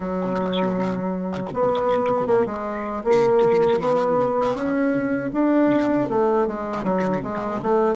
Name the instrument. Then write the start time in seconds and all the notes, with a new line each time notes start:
bassoon
0.00 F#3
1.53 B3
2.26 A#3
2.46 G#3
3.04 A#3
3.80 B3
4.55 C#4
5.33 D4
6.09 A3
6.47 G#3
6.83 F#3
7.23 G#3
7.62 A3